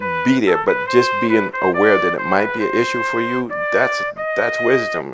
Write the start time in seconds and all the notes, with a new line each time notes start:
0.00 B4
0.46 A4
0.66 B4
0.86 C5
1.28 B4
1.52 C5
1.73 D5
2.18 C5
2.38 B4
2.59 C5
3.49 D5
4.16 D#5